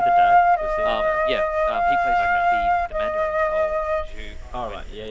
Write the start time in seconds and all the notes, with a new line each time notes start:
0.00 F5
0.56 D#5
1.72 F5
2.90 D#5